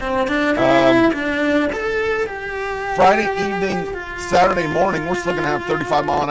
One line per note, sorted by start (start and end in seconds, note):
0.00 0.27 C4
0.27 0.55 D4
0.55 1.12 E4
1.13 1.70 D4
1.72 2.26 A4
2.26 3.94 G4
3.94 6.20 F4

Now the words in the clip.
um, Friday evening, Saturday morning, we're still going to have 35 mile an